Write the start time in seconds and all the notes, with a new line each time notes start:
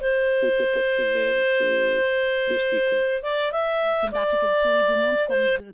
0.00 C5
3.22 D5
3.51 E5
4.11 D5
5.28 C5